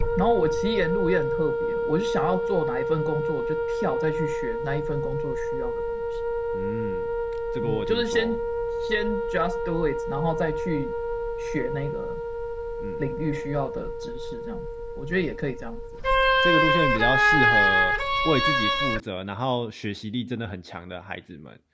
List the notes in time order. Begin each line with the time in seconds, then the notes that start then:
0.00 A#4
16.04 C5
16.99 G#4
17.99 C#5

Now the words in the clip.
然后我其实沿路也很特别，我就想要做哪一份工作，我就跳再去学那一份工作需要的东西。嗯，这个我就是先先 just do it，然后再去 学那个嗯领域需要的知识，这样子，我觉得也可以这样子的。这个路线比较适合为自己负责，然后学习力真的很强的孩子们。